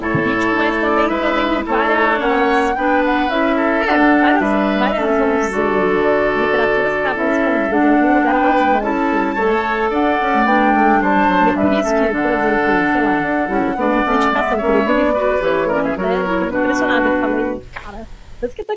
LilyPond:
<<
  \new Staff \with { instrumentName = "flute" } { \time 4/4 \tempo 4 = 109 cis''4. d''8 e''4 cis''4 | fis''4 g''8 fis''8 e''4 fis''4 | e''2 d''2~ | d''4 e''4 fis''4 g''4 |
a''2 fis''4 g''4 | a''4 e''4 fis''2~ | fis''2 e''4 d''4 | cis''8 d''16 e''16 cis''4 b'2 | }
  \new Staff \with { instrumentName = "oboe" } { \time 4/4 a'2 b'4 a'4 | cis''4 b'4. a'4. | b'4 a'2.~ | a'2. b'4 |
a'4 cis''4 d''2 | c''4 b'8 a'2~ a'8~ | a'4 d''4. cis''4 b'8~ | b'8 ais'16 gis'16 ais'4 fis'2 | }
  \new Staff \with { instrumentName = "clarinet" } { \time 4/4 e'1 | cis'4 d'4 e'4 d'4~ | d'4 cis'4 fis'2~ | fis'4 e'4 d'2 |
e'4 a'2 d'4~ | d'4. cis'8 d'2~ | d'8 e'8 d'8 cis'8 b8 cis'8 d'8 fis'8 | g'8 cis'8 fis'8 e'8 d'2 | }
  \new Staff \with { instrumentName = "bassoon" } { \time 4/4 a,4 a4 gis4 a4 | ais4 b4 cis'4 d'4 | g4 a4 d2~ | d4 cis'4 d'4 b4 |
cis'4 a4 d'8 cis'8 b8 a8 | g8 fis8 g8 a8 d2 | d'8 cis'8 b8 a8 gis8 ais8 b4 | e4 fis4 b,2 | }
>>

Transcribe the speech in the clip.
político, mas também trazendo várias. É, várias, várias, vamos dizer, literaturas que estavam escondidas em algum lugar, elas voltam, né? E, e é por isso que, por exemplo, sei lá, eu, eu, tenho muita identificação. Quando eu li o livro de vocês dois, até eu fiquei muito impressionada. Eu falei, cara, tanto que até